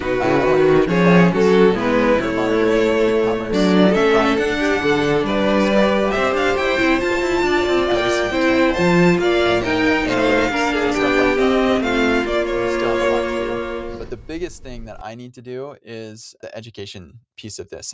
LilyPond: <<
  \new Staff \with { instrumentName = "violin" } { \time 4/4 \tempo 4 = 137 b'2 cis''4 a'4 | b'4 cis''2. | d''4 e''4 fis''2 | d''2 e''8 f''8 g''4 |
a''2 g''2 | a''4 f''4 g''4 f''4~ | f''4 g''4 dis''4 f''4 | d''8 cis''2.~ cis''8 | }
  \new Staff \with { instrumentName = "violin" } { \time 4/4 fis'2 gis'4 fis'4 | e'1 | d'4 a'4. g'8 a'4 | b'2 c''2~ |
c''4 d''2 c''4~ | c''4 d''4 ais'4 c''4 | ais'8 gis'8 g'2 f'4~ | f'1 | }
  \new Staff \with { instrumentName = "viola" } { \time 4/4 dis'8 e'8 fis'4 cis'2 | b4 a2.~ | a4 cis'4 d'2~ | d'4 g'2~ g'8 e'8 |
f'2. e'4 | f'2 dis'2 | d'2 c'2 | ais1 | }
  \new Staff \with { instrumentName = "cello" } { \time 4/4 b,8 cis8 dis4 f4 fis4 | gis4 a2. | fis4 a4 d'4 d4 | g2 c'8 d'8 e'8 c'8 |
f'8 e'8 d'8 c'8 ais4 c'4 | f4 ais4 dis'4 a4 | ais4 b4 c'4 a4 | ais1 | }
>>